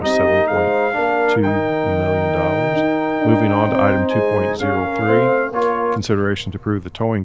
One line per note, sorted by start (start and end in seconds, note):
0.00 0.26 C4
0.00 0.92 D#4
0.00 0.48 G4
0.00 0.47 D#5
0.26 0.48 A#3
0.47 0.95 G#3
0.47 0.95 C5
0.47 1.40 F5
0.92 1.42 A#3
0.92 1.39 D4
0.92 3.64 A#4
1.42 2.71 D#3
1.42 4.60 D#4
1.42 4.08 G5
2.73 3.19 D#4
3.19 3.66 D4
3.65 4.12 C4
3.65 4.58 C5
4.08 4.59 G#3
4.08 4.55 G#5
4.58 5.06 C#4
4.58 5.05 C#4
4.58 4.81 G#4
4.58 5.53 F5
4.83 5.05 A#4
5.05 5.51 A3
5.05 5.52 C4
5.05 5.52 C5
5.51 5.98 A#3
5.51 6.00 F4
5.51 6.01 A#4
5.51 6.00 C#5